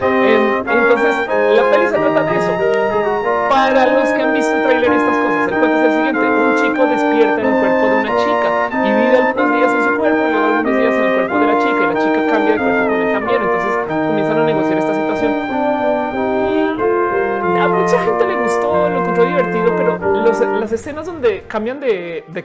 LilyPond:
<<
  \new Staff \with { instrumentName = "trumpet" } { \time 4/4 \tempo 4 = 93 dis''4 f''8 g''8 gis''4 ais''4~ | ais''4. gis''4 g''4 gis''8~ | gis''8 g''4 f''4 g''4 a''8~ | a''8 ais''4 a''4 f''4 g''8~ |
g''8 dis''4 f''4 g''4 f''8 | dis''8 d''4 g''2~ g''8~ | g''2 c''4 f''8 dis''8 | d''4 c''2 ais'4 | }
  \new Staff \with { instrumentName = "horn" } { \time 4/4 g'4 ais'4 c''4 dis''4~ | dis''4 d''8 c''4 ais'4.~ | ais'4. a'4 ais'4 c''8~ | c''8 d''4 c''4 ais'4.~ |
ais'8 c''4 ais'2 a'8~ | a'8 ais'2.~ ais'8 | d''4 g'4 f'8 ais'8 a'4 | ais'2 a'4 g'4 | }
  \new Staff \with { instrumentName = "trombone" } { \time 4/4 c'4 cis'4 dis'8 f'8 g'8 gis'8 | ais'8 gis'16 fis'16 f'8 dis'2 f'8~ | f'8 dis'4 c'4 d'4 dis'8~ | dis'8 f'4 dis'4 f'4 dis'8 |
f'8 g'4 f'4 dis'8 d'8 dis'8~ | dis'8 f'4 dis'2~ dis'8 | d'4 dis'4 f'2~ | f'2~ f'8 dis'8 d'4 | }
  \new Staff \with { instrumentName = "tuba" } { \time 4/4 c'4 ais4 gis4 dis8 f8 | g8 gis8 ais8 c'8 d'8 dis'4 d'8~ | d'8 dis'2 d'4 c'8~ | c'8 ais4 c'4 d'4 dis'8~ |
dis'8 c'4 d'4 dis'4 c'8~ | c'8 ais4 dis4 dis'4 d'8 | c'8 b8 c'8 dis'8 a8 g8 f4 | ais4 f2 g4 | }
>>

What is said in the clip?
Em, entonces la peli se trata de eso. Para los que han visto el tráiler y estas cosas, el cuento es el siguiente. Un chico despierta en el cuerpo de una chica y vive algunos días en su cuerpo y luego algunos días en el cuerpo de la chica y la chica cambia de cuerpo con él también. Entonces comienzan a negociar esta situación. Y a mucha gente le gustó, lo encontró divertido, pero las escenas donde cambian de, de